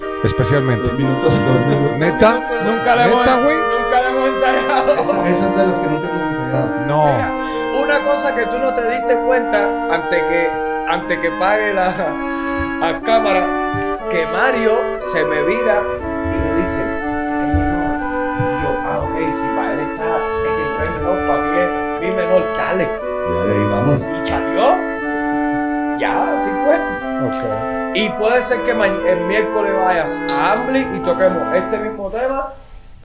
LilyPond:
<<
  \new Staff \with { instrumentName = "flute" } { \time 4/4 \tempo 4 = 60 dis''4 f''4 g''4 f''4 | dis''4 f''4 g''2 | f''2 g''4 gis''4~ | gis''4 fis''4 e''4 d''4 |
e''4 fis''4 g''4 a''4~ | a''4 fis''4 e''4 d''4 | e''4 fis''4 g''4 e''4~ | e''8 d''8 c''4 b'8 a'4. | }
  \new Staff \with { instrumentName = "oboe" } { \time 4/4 ais'2~ ais'8 dis''8 d''4 | c''4 ais'2 c''4~ | c''4 ais'2 c''4 | cis''4 d''4 cis''4 b'4 |
a'2 b'4 a'4 | cis''4 d''4 cis''4 b'4 | a'2 g'4. a'8 | b'4. a'8 gis'4 e'4 | }
  \new Staff \with { instrumentName = "clarinet" } { \time 4/4 g'4 f'4 dis'8 ais'4 gis'8 | g'4 f'4 dis'2~ | dis'4 d'4 dis'2 | e'4 fis'8. g'16 a'8 g'8 fis'4 |
e'4 d'2 e'4 | a'2. fis'4 | e'4 d'2 c'4 | b8 e'4. d'8 c'4. | }
  \new Staff \with { instrumentName = "bassoon" } { \time 4/4 dis'4 d'4 dis'4 ais4 | c'4 d'4 dis'8 d'8 c'8 ais8 | gis4 ais4 dis4 gis4 | cis'4 d'4 a4 b4 |
cis'4 d'4 b4 cis'4 | a4 d'4 a4 b4 | cis'4 d'4 b4 c'4 | gis4 a4 e4 a,4 | }
>>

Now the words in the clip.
especialmente? Dos minutos. Dos minutos. ¿Neta? Nunca la hemos, ¿Neta, güey? nunca la hemos ensayado. Esa- esas de las que nunca hemos ensayado. No. Mira, una cosa que tú no te diste cuenta antes que, antes que pague la a cámara, que Mario se me vira y me dice, re menor. Y yo, ah, ok, si para él está en re menor, para mí es mi menor, dale. Y ahí vamos. Y salió. Ya, así fue. Y puede ser que el miércoles vayas a Ambly y toquemos este mismo tema